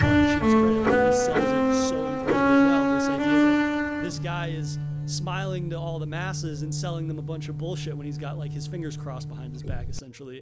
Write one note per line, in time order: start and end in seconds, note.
0.01 0.41 D4
0.41 0.86 A3
0.90 1.35 B3
1.37 2.28 C4
2.30 3.18 C#4
3.18 4.08 D4
4.08 9.99 D3